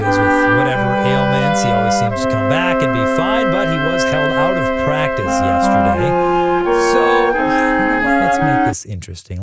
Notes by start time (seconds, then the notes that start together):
0.00 B3 D4 G4 G5
0.71 G3 G4 B4
1.41 F5
2.09 C4 C5 E5
5.22 G#3 C4 F5
5.61 G3
5.93 F3 F4 G#5
6.63 A#3 C#5 G5
7.33 C4 D#4 G#4
8.02 C#4 F5
8.35 D#4 F#5